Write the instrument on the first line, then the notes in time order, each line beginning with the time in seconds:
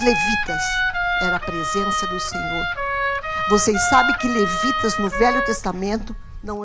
oboe
0.00 G#5
0.47 F#5
0.93 F5
1.41 D#5
2.31 F5
2.75 C#5
3.22 D#5
3.73 F5
4.17 D#5
5.11 C#5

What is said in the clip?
levitas era a presença do Senhor. Vocês sabem que levitas no Velho Testamento não